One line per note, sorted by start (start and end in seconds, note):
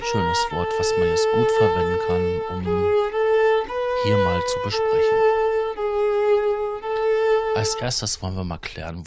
0.00 0.50 A#4
0.50 2.60 A4
2.64 3.12 G#4
3.12 3.65 A4
3.68 4.70 B4
4.70 5.75 A4
5.75 6.80 G#4
6.81 7.86 A4